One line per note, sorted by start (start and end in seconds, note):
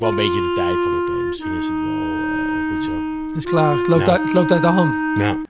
0.00 1.36 F4
1.38 3.42 D#4
3.43 4.11 F4
4.11 5.45 D#4